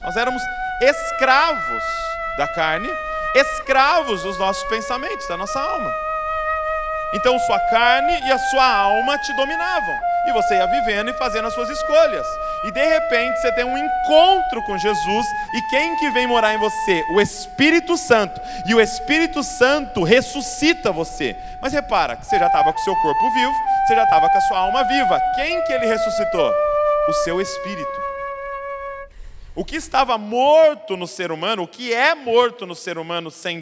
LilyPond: \new Staff \with { instrumentName = "flute" } { \time 4/4 \tempo 4 = 66 fis''4 e''2 dis''4 | cis''2 dis''2 | f''4 g''4 gis''4 f''4 | dis''2 e''4 fis''4 |
gis''4 a''2 fis''4~ | fis''1~ | fis''8 g''8 a''4 g''4 fis''4 | e''4 d''4 cis''2 | }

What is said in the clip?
Nós éramos escravos da carne, escravos dos nossos pensamentos, da nossa alma. Então, sua carne e a sua alma te dominavam e você ia vivendo e fazendo as suas escolhas. E de repente você tem um encontro com Jesus, e quem que vem morar em você? O Espírito Santo. E o Espírito Santo ressuscita você. Mas repara, você já estava com o seu corpo vivo, você já estava com a sua alma viva. Quem que ele ressuscitou? O seu espírito. O que estava morto no ser humano, o que é morto no ser humano sem